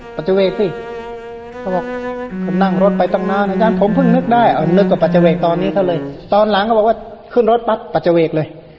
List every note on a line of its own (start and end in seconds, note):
0.00 1.53 A#3
1.53 2.30 B3
2.30 3.07 F#3
3.09 3.44 G#3
3.44 3.83 F#3
3.87 4.21 F3
4.21 4.57 C#3
4.57 4.96 F#3
5.00 5.38 F3
5.38 5.76 D#3
5.76 6.15 C#3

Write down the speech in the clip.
ปัจเจกสิเขาบอกเขานั่งรถไปตั้งนานอาจารย์ผมเพิ่งนึกได้เอานึกกับปัจเจกตอนนี้เท่าเลยตอนหลังก็บอกว่าขึ้นรถปั๊บปัจเจกเลย